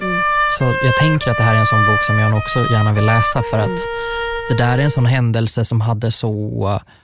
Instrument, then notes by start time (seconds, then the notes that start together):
oboe
0.00 D5
0.59 C5
1.20 D5
2.33 D#5
2.94 D5
3.35 A#4